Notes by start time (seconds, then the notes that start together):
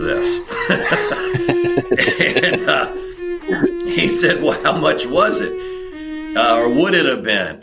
0.00 F4
0.47 A#4
0.90 G#4
1.14 F#4
1.36 F4
1.80 F#4
3.17 F4
3.42 D#4
3.63 F4
4.55 F#4
5.92 D#4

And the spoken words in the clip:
this. and uh, he said, Well, how much was it? Uh, or would it have been?